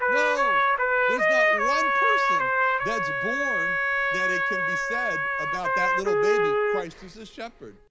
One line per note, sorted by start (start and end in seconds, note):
0.00 0.36 B4
0.36 0.77 C#5
0.78 1.18 B4
1.18 1.58 D#5
1.58 2.39 C#5
2.39 2.79 C5
2.79 5.62 C#5
5.63 6.04 C5
6.05 6.86 G#4